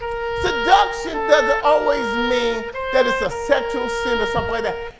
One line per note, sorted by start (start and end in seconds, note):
0.00 1.09 A#4
1.12 1.63 A4
1.63 2.72 A#4
2.73 3.28 C5
3.29 4.91 A#4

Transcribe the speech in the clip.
seduction doesn't always mean that it's a sexual sin or something like that.